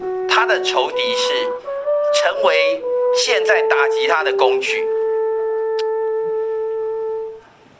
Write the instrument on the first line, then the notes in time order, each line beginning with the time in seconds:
horn
0.00 F#4
0.90 B4
1.64 C#5
1.84 D5
2.32 C#5
2.80 B4
3.24 A4
4.18 G4
4.64 A4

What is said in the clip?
他的仇敌是成为现在打击他的工具。